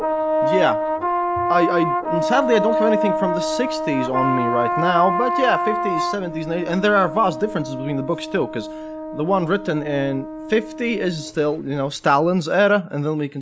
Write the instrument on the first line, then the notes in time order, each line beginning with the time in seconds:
trombone
0.00 D#4
1.01 F4
2.03 D#4
4.13 F4
6.17 D#4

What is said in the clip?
Yeah. I, I sadly I don't have anything from the 60s on me right now, but yeah, 50s, 70s, and 80s, and there are vast differences between the books too, because the one written in 50 is still you know Stalin's era, and then we can